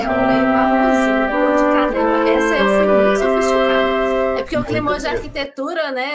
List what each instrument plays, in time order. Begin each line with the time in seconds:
0.00 bassoon C3, clarinet C4, flute E5
0.06 oboe G4
0.67 bassoon C4
1.27 bassoon B3, clarinet D4, flute D5
1.91 bassoon A3, clarinet E4, flute C5
1.97 oboe A4
2.25 oboe C5
2.56 bassoon G3, clarinet G4, flute D5
2.87 oboe B4
3.17 bassoon C4, oboe C5, flute E5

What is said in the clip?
é um meio marronzinho, cor de canela. Essa eu fui muito sofisticada. É porque muito o clima de arquitetura, né?